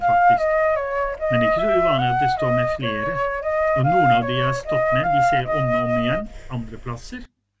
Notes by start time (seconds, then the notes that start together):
0.00 F5
0.38 D#5
0.75 C#5
1.19 D#5
1.58 E5
1.98 F#5
2.37 D#5
2.82 C#5
3.42 D#5
3.83 F5
4.21 C#5
4.65 D#5
5.03 F5
5.45 D#5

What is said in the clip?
faktisk. Men det er ikke så uvanlig at det står med flere. Og noen av de jeg har stått med, de ser jeg om og om igjen andre plasser.